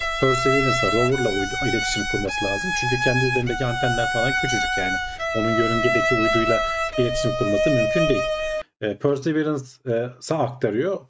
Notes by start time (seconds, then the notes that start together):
0.00 E5
1.11 F#5
2.27 G#5
3.46 F#5
5.18 E5
6.92 D#5